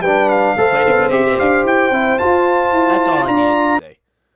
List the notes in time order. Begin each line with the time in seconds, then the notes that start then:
0.00 G3 D4 B4 G5
0.28 F5
0.56 A3 A4 C5
0.86 B3
1.09 C4 G4 E5
1.38 D4 F5
1.63 E4 G5
1.90 C4 E4
2.18 F4 A5
2.72 E4
3.27 D4 D5 A#5